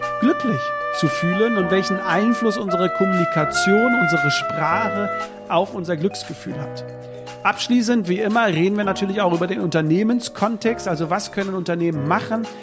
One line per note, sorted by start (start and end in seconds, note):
0.00 2.64 D5
2.67 3.53 E5
3.53 4.41 F5
4.41 5.28 E5
5.28 11.45 D5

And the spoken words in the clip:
glücklich zu fühlen und welchen Einfluss unsere Kommunikation, unsere Sprache auf unser Glücksgefühl hat. Abschließend, wie immer, reden wir natürlich auch über den Unternehmenskontext. Also was können Unternehmen machen,